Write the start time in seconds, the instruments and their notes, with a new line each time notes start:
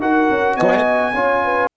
0.00 tuba D#4, trombone F#4, horn A#4, trumpet F#5
0.30 tuba C#4
0.56 tuba B3, horn D#5, trumpet G#5
1.13 tuba C#4, trombone F4, horn C#5
1.43 horn B4